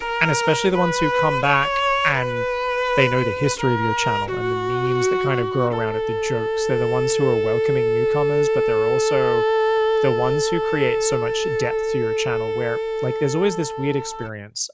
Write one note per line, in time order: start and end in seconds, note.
0.00 0.71 A#4
0.73 1.42 B4
1.42 2.14 C#5
2.14 3.56 B4
3.57 4.28 A#4
4.28 5.70 F#4
5.72 14.29 A4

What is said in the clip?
And especially the ones who come back and they know the history of your channel and the memes that kind of grow around it, the jokes. They're the ones who are welcoming newcomers, but they're also the ones who create so much depth to your channel where like there's always this weird experience.